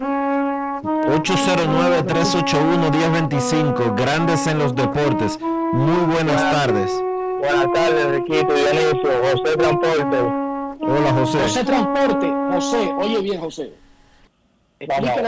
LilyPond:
\new Staff \with { instrumentName = "saxophone" } { \time 4/4 \tempo 4 = 145 cis'2 dis'4 cis'4 | c'4 cis'2. | b2 cis'4 b8 cis'8 | dis'4 e'2 cis'4 |
fis'2 f'2 | fis'2. f'4 | cis'2 dis'2 | cis'1 | }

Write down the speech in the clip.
809-381-1025. Grandes en los deportes. Muy buenas, tardes. Buenas tardes, Riquito y Dionisio. José Transporte. Hola, José. José Transporte. José, oye bien, José. Explícale